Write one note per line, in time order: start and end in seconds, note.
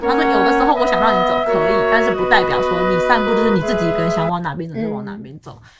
0.00 0.71 A#3
0.00 0.72 C#4
0.00 0.73 C#5
0.00 0.73 F#5
0.72 1.44 B3
0.72 1.47 D#5
0.72 2.13 E5
1.45 2.16 A#3
1.45 3.59 F#4
1.45 2.16 C#5
2.13 3.24 B3
2.13 4.29 B4
2.13 3.56 D#5
3.24 3.58 A#3
3.58 4.29 G#3
3.58 4.29 G#4
3.58 4.29 E5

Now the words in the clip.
他说有的时候我想让你走可以，但是不代表说你散步就是你自己一个人想往哪边走就往哪边走。